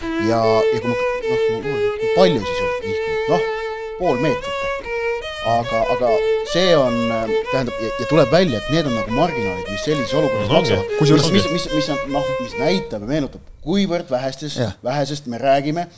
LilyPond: \new Staff \with { instrumentName = "violin" } { \time 4/4 \tempo 4 = 149 e'4 a'4 b'4 a'4 | gis'4 a'4 b'4 a'4~ | a'2 b'4 cis''4 | ais'4 dis''4 cis''8 b'8 a'4 |
d''4 cis''4 a'8 b'8 cis''4~ | cis''4 dis''4 cis''8 b'8 ais'4 | dis''8 cis''8 c''4 ais'4 gis'4 | cis''4 c''8 cis''8 c''4 ais'4 | }